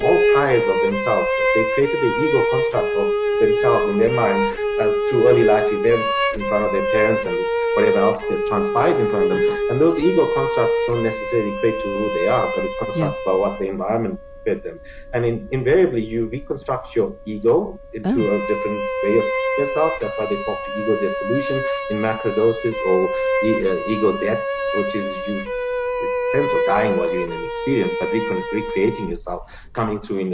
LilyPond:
\new Staff \with { instrumentName = "violin" } { \time 4/4 \tempo 4 = 66 gis'8 ais'8 c''4 ais'4 gis'4~ | gis'8 ais'8 gis'4. cis''8 c''4 | ais'4 gis'2 ais'4 | c''2. cis''4~ |
cis''1 | c''2 cis''2~ | cis''4 c''4 cis''2 | b'2 ais'2 | }